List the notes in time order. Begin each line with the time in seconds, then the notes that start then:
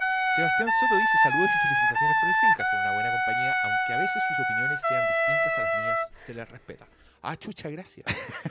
0.00 F#5
0.66 A5
1.29 G#5
1.94 A5
2.58 F#5
4.82 E5